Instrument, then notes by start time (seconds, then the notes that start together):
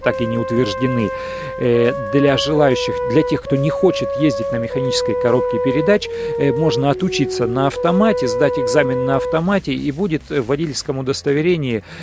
horn
0.01 C5
1.71 C#5
2.54 B4
3.43 C#5
4.69 B4
6.01 A#4
6.87 F#4
7.71 B4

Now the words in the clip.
так и не утверждены, э, для желающих, для тех, кто не хочет ездить на механической коробке передач, э, можно отучиться на автомате, сдать экзамен на автомате, и будет в водительском удостоверении